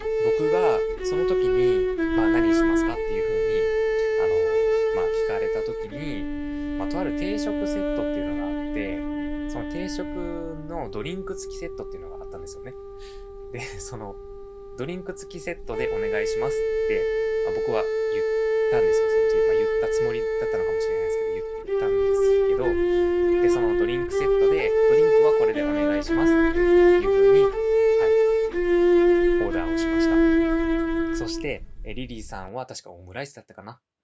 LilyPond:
\new Staff \with { instrumentName = "viola" } { \time 4/4 \tempo 4 = 61 a'4 fis'4 e'4 a'4~ | a'2 d'2~ | d'2. g'4~ | g'1 |
a'1~ | a'2 g'4 f'4~ | f'8 g'8 a'4 d'8 e'8 f'8 g'8 | a'4 f'4 e'2 | }